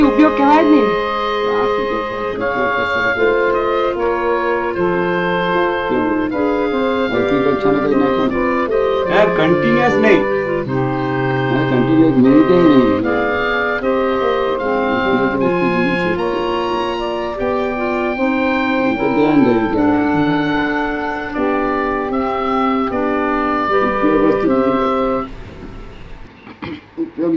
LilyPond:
<<
  \new Staff \with { instrumentName = "oboe" } { \time 4/4 \tempo 4 = 76 dis''2. f''4~ | f''8 dis''8 cis''4 c''2 | f''2 dis''8 d''8 dis''8 d''8~ | d''4. c''2 dis''8~ |
dis''8 f''4 dis''4 f''4 gis''8~ | gis''8 ais''4. g''2~ | g''4 fis''2 d''4 | e''4 d''2 e''4 | }
  \new Staff \with { instrumentName = "saxophone" } { \time 4/4 c''2. cis''4 | c''4 ais'4 a'2 | b'8 c''8 d''4 c''8 b'8 c''4~ | c''8 b'4 g'2 c''8~ |
c''8 d''4 c''2~ c''8~ | c''8 cis''4 d''4. c''4 | ais'8 a'2~ a'8 g'4~ | g'2 b'4 c''4 | }
  \new Staff \with { instrumentName = "clarinet" } { \time 4/4 gis'1 | f'1 | gis'4 g'4. f'8 g'8 gis'8 | f'8 d'8 g'16 f'16 dis'2 g'8~ |
g'8 gis'4 g'4 c'4 f'8~ | f'2 g'8 f'8 dis'4 | e'4 d'2. | c'4 d'4 g'2 | }
  \new Staff \with { instrumentName = "tuba" } { \time 4/4 gis2. cis'4 | a4 ais4 f4 f'8 dis'8 | d'8 c'8 b8 g8 c'4 a8 f8 | d8 g4 c2 c'8~ |
c'8 b4 c'8 ais8 gis8 g8 f8~ | f8 ais4. b4 c'4 | cis'4 d'2 b4 | c'4 b4 g4 c'4 | }
>>